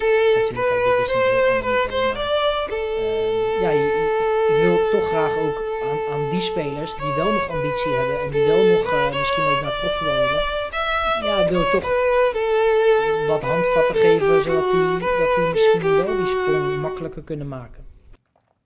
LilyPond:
\new Staff \with { instrumentName = "violin" } { \time 4/4 \tempo 4 = 112 a'4 b'4 c''4 b'8 c''8 | d''4 a'2.~ | a'1~ | a'4 cis''4 b'4. a'8~ |
a'8 b'8 cis''4 d''2 | e''4 d''8 cis''8 b'4 a'4~ | a'4 b'4 a'8 g'8 fis'4 | b'4 a'8 g'8 fis'2 | }